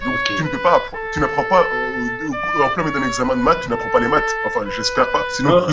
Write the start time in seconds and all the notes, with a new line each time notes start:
0.00 C#5
0.43 B4
0.93 A4
2.31 D5
2.77 C#5
3.23 B4
3.69 A4
4.64 B4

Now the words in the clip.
Donc, tu ne peux pas, tu n'apprends pas euh, en plein milieu d'un examen de maths, tu n'apprends pas les maths. Enfin, j'espère pas. Sinon, Ah.